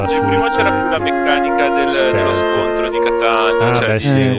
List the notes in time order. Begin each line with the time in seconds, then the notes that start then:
0.00 A#3 C#4 A#4 G5
0.49 C4 D#4
0.95 C#4 F4 G#4 F5
1.46 A#4
1.94 A3 C5 D#5
2.91 A#3 A#4 C#5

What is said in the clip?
Nel sui primo c'era più la meccanica del- dello scontro di Catania. Ah, cioè, beh, di- sì, Eh.